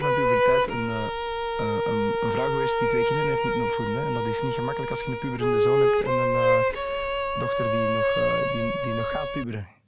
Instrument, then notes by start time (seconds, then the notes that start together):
violin
0.00 B4
0.68 A#4
5.38 G#4
6.05 C5
6.74 C#5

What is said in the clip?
mijn puberteit een, uh, uh, een, een, vrouw geweest die twee kinderen heeft moeten opvoeden. Hè. En dat is niet gemakkelijk als je een puberende zoon hebt en een dochter die nog, die, die nog gaat puberen.